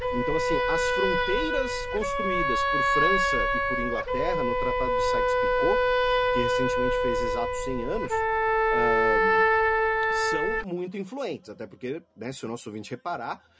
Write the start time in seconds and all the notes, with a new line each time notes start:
0.00 B4
2.00 C#5
4.06 B4
8.09 A4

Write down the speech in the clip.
Então, assim, as fronteiras construídas por França e por Inglaterra no Tratado de Sykes-Picot, que recentemente fez exatos 100 anos, uh, são muito influentes, até porque, né, se o nosso ouvinte reparar,